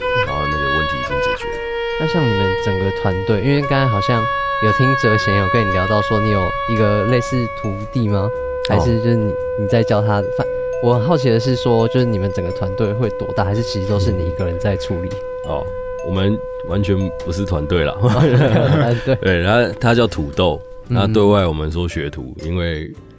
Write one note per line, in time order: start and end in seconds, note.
0.00 0.26 B4
0.26 1.09 C#5
1.09 1.37 B4
1.39 3.60 A#4
3.60 8.04 C#5
8.04 20.82 B4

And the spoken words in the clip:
然后那个问题已经解决了。那像你们整个团队，因为刚才好像有听哲贤有跟你聊到说，你有一个类似徒弟吗？还是就是你你在教他的？反我很好奇的是说，就是你们整个团队会多大？还是其实都是你一个人在处理？哦，我们完全不是团队啦。团队 对，然后他叫土豆，那嗯对外我们说学徒，因为